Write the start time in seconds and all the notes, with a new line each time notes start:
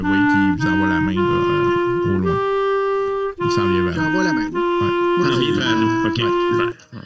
0.02 D4
0.57 D#4
1.13 F4
2.21 G4
3.37 F4
3.94 D#4
4.52 F4
5.62 E4
6.17 F4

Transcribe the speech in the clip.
vous voyez qu'il vous envoie la main là, euh, au loin. il s'en vient vers nous. envoie la main. Là. Ouais. Je viens continue vers nous. OK. Ouais.